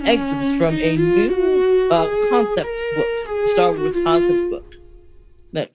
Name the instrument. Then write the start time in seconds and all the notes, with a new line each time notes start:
viola
0.00 C#4
0.69 D#4
0.97 F4
1.28 F#4
1.93 G#4
2.63 A#4
3.25 G#4
3.77 F#4
3.92 F4